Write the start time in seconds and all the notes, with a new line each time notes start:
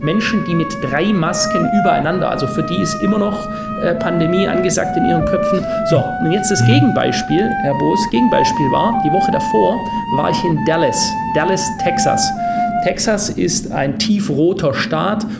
0.00 C#5
1.24 D#5
1.62 F5
2.05 D#5
3.93 E5
4.79 F#5
5.19 D5
5.60 E5
5.96 F#5
7.28 G5
7.69 A#5
8.14 A5
8.53 A#5
8.93 G5
9.31 A5
9.72 A#5
10.55 A5
11.77 G5
12.35 F5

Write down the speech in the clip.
Menschen, die mit drei Masken übereinander, also für die ist immer noch äh, Pandemie angesagt in ihren Köpfen. So, und jetzt das mhm. Gegenbeispiel, Herr Boos, Gegenbeispiel war, die Woche davor war ich in Dallas, Dallas, Texas. Texas ist ein tiefroter Staat.